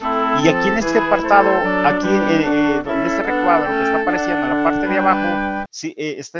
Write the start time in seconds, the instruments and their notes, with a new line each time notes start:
0.00 bassoon A3, clarinet C4, oboe E4, flute A4
0.41 bassoon F3, oboe A4
0.78 bassoon E3, clarinet E4, oboe G#4, flute B4
1.21 bassoon A3, oboe A4, flute C5
1.60 bassoon F#3, clarinet D4, flute D5
2.01 bassoon G3, oboe G4, flute B4
2.42 bassoon D4, oboe F#4, flute A4
2.84 bassoon C#4, clarinet E4, oboe A4, flute E5
3.24 bassoon B3, clarinet D4, flute F#5
3.63 bassoon A3, clarinet C#4, flute G5
4.03 clarinet D4, bassoon D4, flute F#5
4.46 bassoon D3
4.84 bassoon G3, oboe B4, flute G5